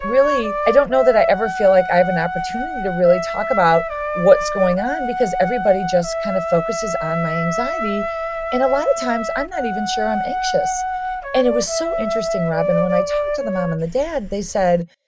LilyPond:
\new Staff \with { instrumentName = "flute" } { \time 4/4 \tempo 4 = 139 cis''4 d''4 e''4 fis''4~ | fis''2. e''4~ | e''4 d''2 fis''4~ | fis''2 e''2~ |
e''1~ | e''2 fis''2~ | fis''2 cis''8 d''8 e''4~ | e''4 d''2 cis''4 | }